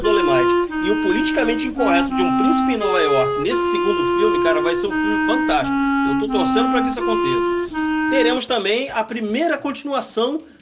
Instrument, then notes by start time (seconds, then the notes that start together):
clarinet
0.02 F4
0.68 D#4
1.74 C#4
2.08 C4
2.77 G#4
3.48 F4
4.87 D#4
5.59 C#4
6.26 C4
6.97 F4
7.71 D#4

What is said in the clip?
Dolemite e o politicamente incorreto de Um Príncipe em Nova York nesse segundo filme, cara, vai ser um filme fantástico. Eu tô torcendo para que isso aconteça. Teremos também a primeira continuação